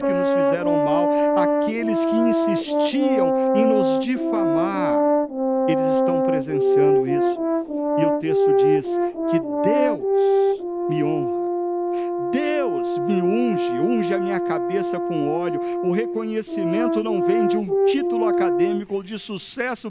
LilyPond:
\new Staff \with { instrumentName = "horn" } { \time 4/4 \tempo 4 = 102 cis'4 d'2 e'4~ | e'8 d'8 c'2 e'4 | d'4 c'2 g'4 | f'8 e'8 d'4 g'4 f'8 e'8 |
d'4 g'4 f'2~ | f'1~ | f'1 | e'4 f'4 g'8 f'4. | }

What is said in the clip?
que nos fizeram mal, aqueles que insistiam em nos difamar, eles estão presenciando isso. E o texto diz que Deus me honra Deus me unge, unge a minha cabeça com óleo. O reconhecimento não vem de um título acadêmico, ou de sucesso